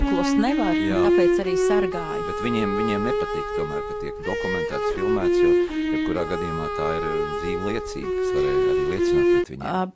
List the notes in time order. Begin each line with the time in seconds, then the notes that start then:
0.00 C#4
0.47 D#4
0.93 F4
1.45 F#4
1.91 G#4
4.24 A#4
4.71 G#4
4.96 F#4
5.20 F4
5.69 D#4
6.15 G#4
8.03 F#4
8.97 F4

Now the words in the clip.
Apklust nevar, jā, tāpēc arī sargāja. Bet viņiem, viņiem nepatīk tomēr, ka tiek dokumentēts, filmēts, jo jebkurā gadījumā tā ir dzīva liecība, kas varēja arī liecināt pret viņiem.